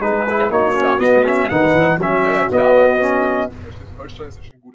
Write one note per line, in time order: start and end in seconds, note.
0.00 0.50 G#3
0.00 0.26 D#4
0.00 0.50 G#4
0.00 0.50 B4
0.29 0.51 E4
0.50 0.98 A#3
0.50 0.74 D#4
0.50 1.50 F#4
0.50 0.99 C#5
0.74 0.99 C#4
0.98 1.48 B3
0.98 1.24 B3
0.98 1.24 D#5
1.25 1.50 C#4
1.25 1.48 E5
1.48 1.73 D#3
1.48 1.99 D#4
1.48 1.99 B4
1.48 1.98 F#5
1.73 1.97 E3
1.97 2.47 F#3
1.97 2.51 C#4
1.97 3.50 F#4
1.97 2.51 E5
2.51 3.50 B3
2.51 2.99 B3
2.51 3.51 D#5
2.99 3.49 C#4